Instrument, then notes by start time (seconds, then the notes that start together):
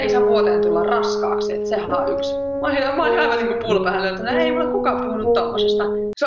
tuba
0.00 G#3
1.88 C#4
3.02 A#3
3.67 F#3
4.28 B3
5.23 A#3
5.52 G#3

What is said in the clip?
ei saa vuoteen tulla raskaaksi, että sehän on yksi. Mä olin, mä olin aivan niin kuin puulopäähän löytänyt, ei mulle kukaan puhunut tommosesta. Se